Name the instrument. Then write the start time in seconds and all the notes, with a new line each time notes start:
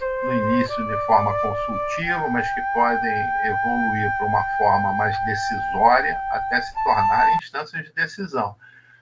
flute
0.00 C5
0.68 D5
2.00 G5
6.74 A5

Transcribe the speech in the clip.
No início, de forma consultiva, mas que podem evoluir para uma forma mais decisória até se tornarem instâncias de decisão.